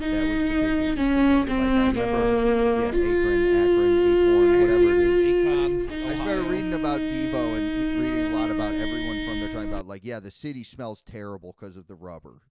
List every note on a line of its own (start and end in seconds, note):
0.00 0.96 D#4
0.96 1.45 C#4
1.48 1.94 C4
1.94 2.92 A#3
2.92 5.87 F4
5.89 9.81 D#4